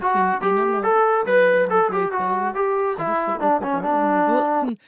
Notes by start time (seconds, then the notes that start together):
0.01 F#4
0.41 G4
0.83 A4
1.26 B4
1.69 A4
1.92 G4
2.12 F#4
2.54 G4
2.98 E4
3.40 D4
3.62 C#4
3.82 D4